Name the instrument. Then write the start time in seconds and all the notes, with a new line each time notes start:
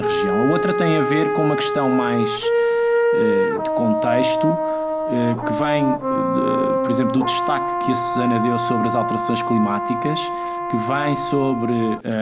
trombone
0.00 G#4
2.41 A#4
3.56 D#4
5.41 D4
5.99 C4
7.23 F4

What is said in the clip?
região. A outra tem a ver com uma questão mais uh, de contexto, que vem, por exemplo, do destaque que a Susana deu sobre as alterações climáticas, que vem sobre